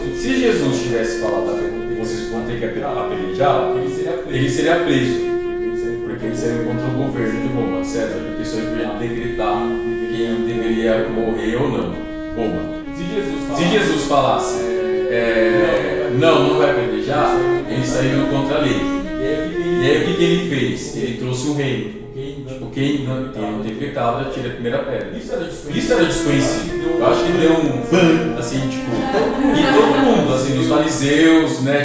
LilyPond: \new Staff \with { instrumentName = "viola" } { \time 4/4 \tempo 4 = 63 f'2. fis'4~ | fis'8 f'2 dis'4 cis'8~ | cis'8 dis'4 f'2~ f'8~ | f'8 dis'4 cis'4. fis'4 |
f'8 fis'4. f'8 dis'4 cis'8 | dis'8 f'8 g'8 gis'2~ gis'8~ | gis'2. e'4 | f'4 ais4 c'4 d'4 | }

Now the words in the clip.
Se Jesus tivesse falado, "Ape- vocês vão ter que ape- apedrejar, Ele seria preso. ele seria preso. Porque ele ele seria contra o governo de Roma, César, porque isso aí podia decretar quem deveria morrer ou não. Roma. Se Jesus falar, Se Jesus falasse, é, é, não, não vai apedrejar, ele saiu contra a lei. E aí o que, ele o ele fez? Ele trouxe um reino. Tipo, quem não, quem não tem pecado, atira a primeira pedra. Isso era desconhecido. Isso era desconhecido. Eu acho que deu um ban, assim, tipo, e todo mundo, assim, dos fariseus, né,